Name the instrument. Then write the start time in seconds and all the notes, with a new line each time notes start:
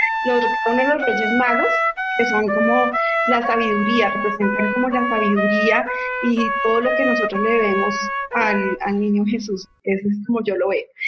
trumpet
0.00 A5
0.99 F#5
1.45 E5
1.96 F#5
2.47 D5
2.92 E5
3.42 C#5
4.40 B4
4.91 C#5
5.35 D#5
5.86 B4
6.37 C#5
6.83 D#5
7.33 C#5
8.31 B4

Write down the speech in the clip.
Los, uno de los Reyes Magos, que son como la sabiduría, representan como la sabiduría y todo lo que nosotros le debemos al, al niño Jesús. Eso es como yo lo veo.